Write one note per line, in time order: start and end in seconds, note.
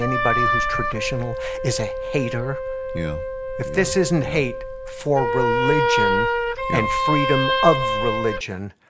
0.00 0.94 D5
0.94 5.15 C5
5.15 6.55 A#4
6.56 8.41 C5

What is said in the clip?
anybody who's traditional is a hater? Yeah, If this isn't hate for religion and freedom of religion,